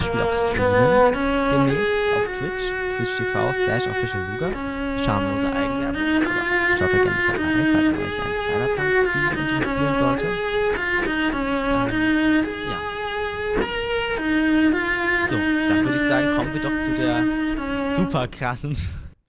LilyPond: \new Staff \with { instrumentName = "cello" } { \time 4/4 \tempo 4 = 106 ais4 b4 cis'4 gis'4 | fis'1 | cis'2~ cis'8 dis'8 f'4 | fis'8 f'8 dis'4 gis'4. fis'8 |
f'8 dis'8 cis'4 gis'4 f'8 dis'8 | cis'4 dis'4 gis'2 | ais'4 dis'4 f'4 dis'4 | d'4 dis'2 cis'4 | }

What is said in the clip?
Spiel auch streamen. Demnächst auf Twitch. Twitch TV slash Official Luga. Schamlose Eigenwerbung, aber schaut da gerne vorbei, falls euch ein Cyberpunk-Stream interessieren sollte. Ähm, ja. So, dann würde ich sagen, kommen wir doch zu der super krassen